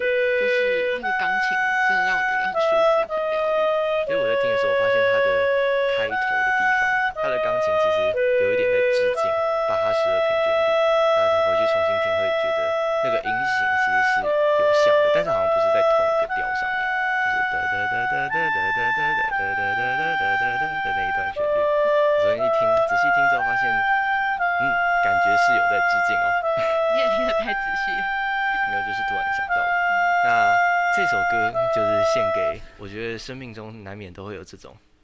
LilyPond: \new Staff \with { instrumentName = "clarinet" } { \time 4/4 \tempo 4 = 59 b'4 fis''4. e''8 dis''4 | cis''2 fis''4 dis''4 | b'4 e''2.~ | e''4 fis''4 d''4 e''4 |
fis''2 a''4 g''4~ | g''4 d''4 e''8 f''8 g''4 | f''2 e''4 g''4~ | g''4 f''2 e''4 | }